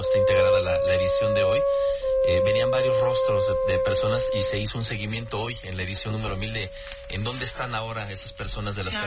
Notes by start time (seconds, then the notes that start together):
0.00 C5
0.64 C#5
2.00 C5
4.70 C#5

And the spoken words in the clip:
está integrada la, la edición de hoy eh, venían varios rostros de, de personas y se hizo un seguimiento hoy en la edición número 1000 de en dónde están ahora esas personas de las Claro.